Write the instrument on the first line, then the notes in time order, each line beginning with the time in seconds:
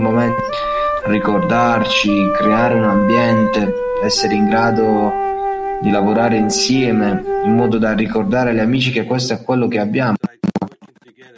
flute
0.00 C5
0.48 D5
1.02 C5
2.06 D5
2.58 C5
3.63 B4
4.15 G4
6.70 F#4
7.22 G4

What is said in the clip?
momento, ricordarci, creare un ambiente, essere in grado di lavorare insieme in modo da ricordare agli amici che questo è quello che abbiamo,